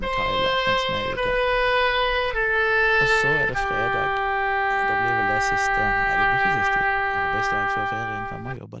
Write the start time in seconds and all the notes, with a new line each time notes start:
0.02 C5
1.16 B4
2.34 A4
3.53 G4